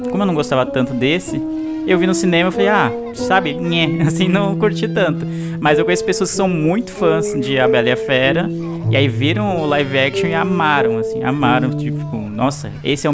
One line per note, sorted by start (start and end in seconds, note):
0.00 0.63 B3
0.63 1.26 C#4
1.27 1.89 D#4
1.89 2.52 E4
2.53 3.16 A#3
3.18 3.80 B3
3.80 5.67 E3
5.67 6.30 A3
6.34 6.96 F#3
6.96 7.59 G#3
7.59 8.22 A3
8.23 8.82 E3
8.82 9.46 A2
9.49 10.11 F#3
10.11 10.75 G3
10.75 11.38 A3
11.40 12.03 D3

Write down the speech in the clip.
Como eu não gostava tanto desse, eu vi no cinema e falei, ah, sabe, nhé, assim, não curti tanto. Mas eu conheço pessoas que são muito fãs de A Bela e a Fera, e aí viram o live action e amaram, assim, amaram, tipo, nossa, esse é o